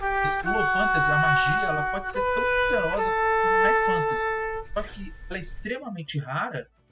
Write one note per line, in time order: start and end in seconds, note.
0.00 0.42 G4
0.44 2.13 F#4
2.14 2.97 B4
2.97 4.66 A4